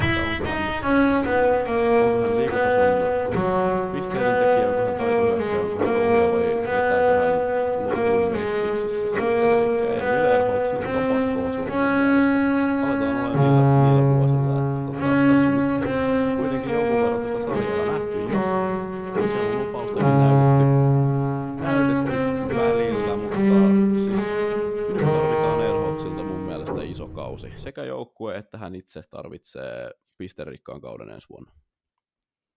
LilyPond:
\new Staff \with { instrumentName = "double bass" } { \time 4/4 \tempo 4 = 72 e'8 dis'8 cis'8 b8 ais4 b4 | fis4 b4 ais8 gis8 ais4 | b4. ais8 gis4 ais4 | b4 c'4 cis'2 |
cis2 cis'4 c'4 | ais4 gis4 fis4 gis4 | cis2 cis'8 c'8 ais8 gis8 | g4 gis4 dis2 | }